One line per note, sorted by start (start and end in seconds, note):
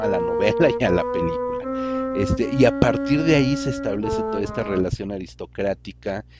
0.00 0.80 A#3
0.82 1.61 B3
1.61 2.39 C4
2.39 3.99 C#4
4.01 4.41 A3
4.41 4.81 G#3